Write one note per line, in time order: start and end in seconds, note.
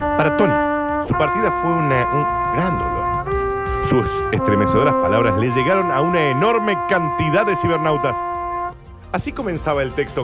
0.00 1.08 D4
1.12 3.25 F4
3.25 4.34 G4
4.36 5.45 C4
5.46 8.73 F4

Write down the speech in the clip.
para Tony, su partida fue una- un gran dolor. Sus estremecedoras palabras le llegaron a una enorme cantidad de cibernautas. Así comenzaba el texto.